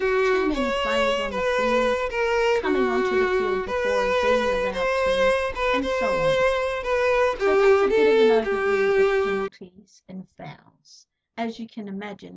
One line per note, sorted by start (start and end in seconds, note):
0.00 0.52 F#4
0.54 1.30 C#5
1.30 2.09 B4
2.10 2.62 A#4
2.62 3.67 F#4
3.67 4.72 B4
4.73 5.52 C5
5.55 5.81 B4
5.82 6.83 C5
6.83 7.35 B4
7.39 7.89 G4
7.89 8.42 A4
8.44 9.48 G4